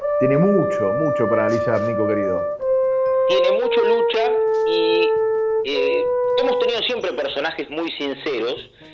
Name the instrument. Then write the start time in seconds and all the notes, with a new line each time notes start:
horn
0.00 D5
2.59 C5
3.62 A#4
4.12 A4
5.72 B4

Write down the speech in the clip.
tiene mucho, mucho para analizar, Nico querido. Tiene mucho lucha y eh, hemos tenido siempre personajes muy sinceros,